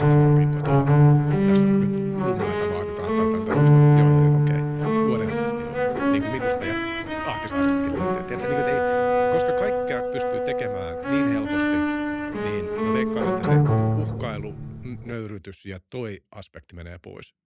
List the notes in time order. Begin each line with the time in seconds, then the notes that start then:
0.00 D3
0.66 C#3
0.87 D3
1.31 G3
2.18 F#3
2.42 G#3
3.06 A3
3.54 D3
4.84 A3
5.29 A#3
5.73 B3
5.98 C#4
6.20 D#4
6.39 B3
6.62 E4
7.06 D#4
7.50 C#4
7.97 F#3
8.40 B3
11.03 C#4
11.44 D4
12.33 G#3
12.76 A3
13.23 F#3
13.46 D3
13.66 A2